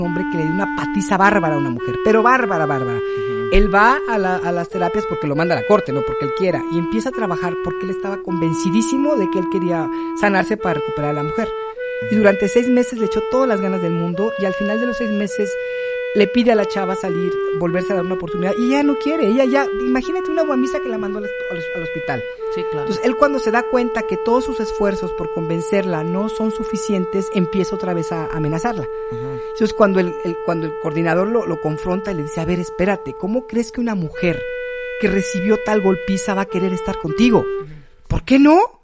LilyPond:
\new Staff \with { instrumentName = "clarinet" } { \time 4/4 \tempo 4 = 51 d'4 e'8 fis'8 g'2 | a'8 b'8 a'8 e'8 fis'4 e'4~ | e'4 a'4 b'4 a'4 | cis''4 b'4 a'8 g'8 fis'8 gis'8 |
a'8 g'8 fis'4 b'4 a'4~ | a'1~ | a'1~ | a'4 b'2 a'8 g'8 | }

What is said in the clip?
hombre que le dio una patiza bárbara a una mujer, pero bárbara, bárbara. Él va a, la- a las terapias porque lo manda a la corte, no porque él quiera, y empieza a trabajar porque él estaba convencidísimo de que él quería sanarse para recuperar a la mujer. Y durante seis meses le echó todas las ganas del mundo y al final de los seis meses le pide a la chava salir, volverse a dar una oportunidad y ella no quiere. Ella ya, imagínate una guamisa que la mandó al, al- al hospital. Sí, claro. Entonces, él cuando se da cuenta que todos sus esfuerzos por convencerla no son suficientes, empieza otra vez a amenazarla. Entonces, cuando el, el- cuando el coordinador lo, lo confronta y le dice, a ver, espérate, ¿cómo crees que una mujer que recibió tal golpiza va a querer estar contigo? ¿Por qué no?